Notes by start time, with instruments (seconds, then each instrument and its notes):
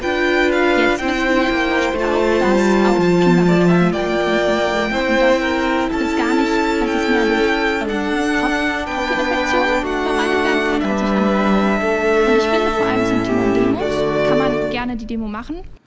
0.00 cello D4, viola F4, violin B4 G5
0.51 violin F5
0.97 cello C4, viola E4, violin C5 G5
1.50 cello A#3
1.92 cello A3, viola F4, violin A5
2.44 cello G3
2.97 cello F3
3.47 violin D5
3.67 violin E5
3.92 cello A#3, violin D5 G5
4.90 cello C4, viola E4, violin C5
5.41 violin A#4
5.89 cello C#4, violin A4 A5
6.86 violin G5
7.85 viola D4, cello D4, violin F#5
8.85 cello B3, violin B4 G5
9.82 cello A3, violin F#4 F#5
10.80 cello G3, violin B4 E5
11.79 cello A3, violin A4
12.78 cello A2, viola C#4
13.26 violin G4
13.77 cello D3, viola A3, violin F#4 D5